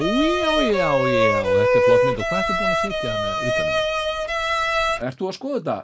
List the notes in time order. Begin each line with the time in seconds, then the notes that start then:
0.00 D#5
0.72 C#5
1.43 B4
2.19 E5
2.89 D#5
4.27 E5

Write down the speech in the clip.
já, já, já Þetta er flott mynd og hvað ertu búin að setja hann utanum mig? Ert þú að skoða þetta?